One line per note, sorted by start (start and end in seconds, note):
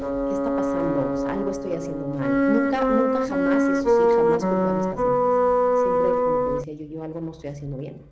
0.00 2.19 C#3
2.19 2.73 C#4
2.74 3.28 C4
3.28 3.83 C#4
3.84 4.39 A#3
4.40 4.95 F#3
4.95 6.60 B3